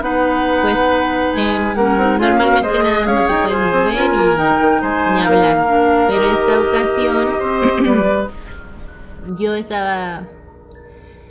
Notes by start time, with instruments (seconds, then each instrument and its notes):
0.00 bassoon B3, clarinet D#4, oboe B4, flute F#5
1.32 bassoon G#3, flute G#5
1.75 bassoon A#3, clarinet C#4, oboe A#4, flute F#5
1.96 bassoon C4, clarinet D#4
2.17 bassoon C#4, clarinet F4, oboe G#4, flute F5
2.38 clarinet F#4, oboe A#4
2.60 bassoon G#3, clarinet G#4, oboe C5, flute D#5
2.84 oboe D#5
3.06 bassoon C#4, oboe C#5, flute F5
3.27 bassoon D#4, flute G5
3.49 bassoon F4, oboe C5, flute G#5
3.71 bassoon C4
3.93 bassoon C#4, clarinet F4, oboe A#4
4.16 bassoon A#3
4.36 clarinet D#4, bassoon D#4, flute G5
4.60 bassoon D#3
4.81 bassoon G#3, oboe C5, flute G#5
5.23 bassoon A#3, oboe A#4, flute F5
5.66 clarinet D4
6.10 bassoon D#3, clarinet G4, flute D#5
6.99 bassoon D#4
7.39 bassoon C4, oboe C5
7.84 bassoon G3, oboe B4, flute D5